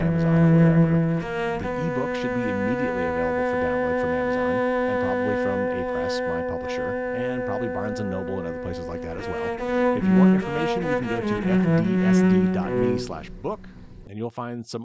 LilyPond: \new Staff \with { instrumentName = "cello" } { \time 4/4 \tempo 4 = 147 e2. ais4 | b1~ | b1~ | b1~ |
b1~ | b2~ b8 ais4 b8~ | b8 fis4 ais4 b8 ais8 gis8 | fis8 e8 fis2 b,4 | }